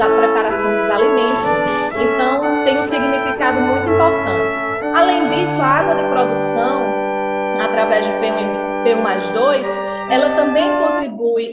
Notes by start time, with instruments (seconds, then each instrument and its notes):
0.00 tuba A3, trombone C#4, horn E4, trumpet A4
0.49 tuba G#3, trombone E4, trumpet B4
0.95 tuba A3, horn A4, trumpet C#5
1.44 tuba B3, trombone D4, trumpet D5
1.66 horn G#4
1.90 tuba A3, trombone C#4, horn A4, trumpet E5
2.40 trombone D4, tuba D4, trumpet F#5
2.88 tuba C#4, trombone E4, trumpet G5
3.37 tuba D4, trombone D4, trumpet F#5
3.84 tuba A3, trombone C#4, trumpet E5
4.81 tuba D4, trombone D4, trumpet F#5
5.26 tuba D3
5.77 tuba G3, horn B4, trumpet G5
9.58 trombone G4, horn D5, trumpet A#5
10.07 tuba C4, horn D#5, trumpet A5
10.54 tuba D4, trombone F4, horn D5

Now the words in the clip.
a preparação dos alimentos. Então, tem um significado muito importante. Além disso, a água de produção, através do P1, P1 mais 2, ela também contribui